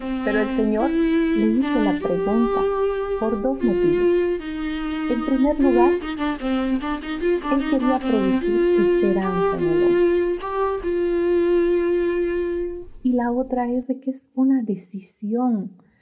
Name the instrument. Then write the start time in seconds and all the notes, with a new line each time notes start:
viola
0.00 C4
0.79 E4
1.61 D4
2.00 G4
3.59 F4
4.39 D#4
5.60 F4
6.01 D#4
6.17 D4
6.39 C4
6.81 D4
7.02 D#4
7.21 F4
7.42 D4
7.59 D#4
7.79 D4
8.01 C4
8.41 F4
9.22 G4
9.58 F4
10.40 G4
10.83 F4